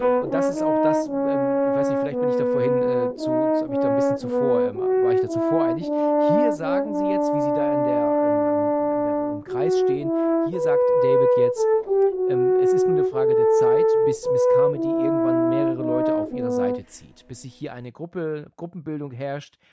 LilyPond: \new Staff \with { instrumentName = "horn" } { \time 4/4 \tempo 4 = 114 b8 cis'8 dis'4 cis'2 | b2 dis'4 cis'4 | b4 fis'4 e'4 d'4~ | d'8 cis'8 d'2.~ |
d'2 fis'4 e'4 | b'2 a'8 g'8 fis'4~ | fis'4 a'2 b'4 | e'2 dis'4 b4 | }